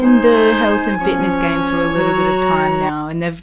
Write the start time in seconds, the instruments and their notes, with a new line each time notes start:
0.00 bassoon G#3, clarinet D#4, oboe C5, flute G#5
0.97 bassoon F3, clarinet C#4, oboe C#5
1.93 bassoon F#3, clarinet F#4, flute A#5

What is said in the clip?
in the health and fitness game for a little bit of time now, and they've